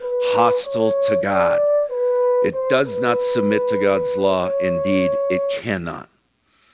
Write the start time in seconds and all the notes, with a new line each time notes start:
0.00 B4
0.63 C#5
1.26 D5
1.89 B4
2.52 C5
2.84 B4
4.39 C#5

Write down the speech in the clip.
hostile to God. It does not submit to God's law. Indeed, it cannot.